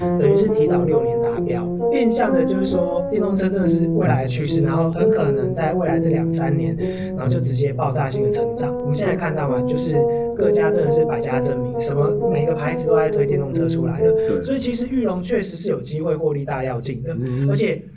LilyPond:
\new Staff \with { instrumentName = "tuba" } { \time 4/4 \tempo 4 = 133 f8 g8 a8 f8 ais4 f4 | ais4 c'4 cis'4 fis4 | e4 b,4 e4 a8 gis8 | fis4 e2 fis4 |
b,2 gis8 ais8 b4 | fis4 b4 ais4 gis4 | ais4 b4 ais8 gis8 ais4 | b8 a8 gis8 fis8 e4 a4 | }